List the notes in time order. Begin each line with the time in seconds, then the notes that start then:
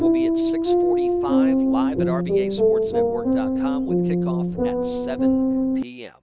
0.00 E4
0.65 F4
1.28 C4
1.96 F3
2.28 G3
2.57 A3
2.92 A#3
3.24 C4
3.87 F3
4.58 B3
5.18 C4